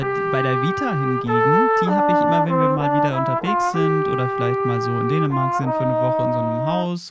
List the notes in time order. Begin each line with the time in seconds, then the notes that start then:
0.01 G4
1.28 A4
1.88 D4
2.48 C4
2.81 D4
3.12 E4
3.44 F4
3.73 G4
5.31 F4
5.65 D#4